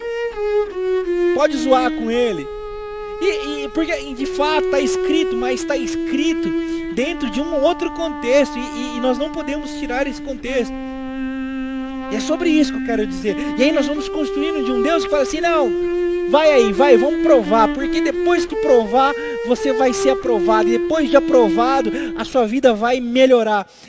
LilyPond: \new Staff \with { instrumentName = "viola" } { \time 4/4 \tempo 4 = 86 ais'8 gis'8 fis'8 f'8 dis'4 gis'4~ | gis'2 fis'2 | e'2 d'2~ | d'2. c'4~ |
c'2. d'4 | g'2 f'4. g'8 | f'8 e'8 d'8 e'8 f'8 a'8 ais'4 | a'8 g'8 f'4 e'2 | }